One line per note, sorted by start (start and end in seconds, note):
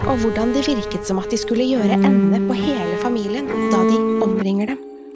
0.00 1.76 G#3
1.77 2.61 G3
2.61 3.49 G#3
3.52 4.40 A3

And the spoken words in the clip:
og hvordan det virket som at de skulle gjøre ende på hele familien da de omringer dem.